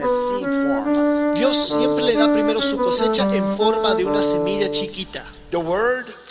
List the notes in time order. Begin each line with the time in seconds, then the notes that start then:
0.00 B3
0.40 C#4
0.83 D4
1.68 D3
2.13 D4
2.58 C#4
2.76 B3
2.97 A3
3.17 G3
3.57 A3
4.03 D3